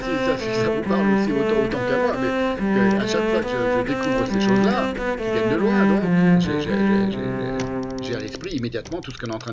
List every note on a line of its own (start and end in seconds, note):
0.00 0.39 C4
0.39 0.82 A3
0.85 1.28 G3
1.28 1.71 A3
1.73 2.13 B3
2.13 2.56 C4
2.59 3.01 G3
3.01 3.43 A3
3.43 3.86 B3
3.88 4.29 C4
4.29 4.72 G3
4.73 4.94 C4
4.97 5.18 B3
5.18 5.58 A3
5.58 6.01 G3
6.01 6.44 F3
6.45 6.67 D3
6.68 7.11 G3
7.11 8.40 C3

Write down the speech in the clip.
si ça, vous parle aussi autant, qu'à moi, mais à chaque fois que je, découvre ces choses-là, qui viennent de loin, donc, j'ai à l'esprit immédiatement tout ce qu'on est en train